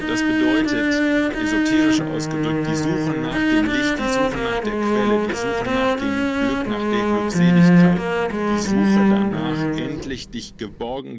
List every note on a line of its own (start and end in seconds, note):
0.00 0.64 D#4
0.64 1.31 D4
1.34 1.98 D#4
1.98 3.31 D#3
3.32 3.65 D#4
3.66 3.98 D4
3.98 4.31 C4
4.33 4.62 A#3
4.62 5.29 G#3
5.32 5.65 A#3
5.65 5.98 C4
5.98 6.65 C#4
6.65 7.32 G#3
7.33 7.96 F3
7.96 8.30 A#3
8.31 8.64 G#3
8.66 9.31 G3
9.31 9.98 D#3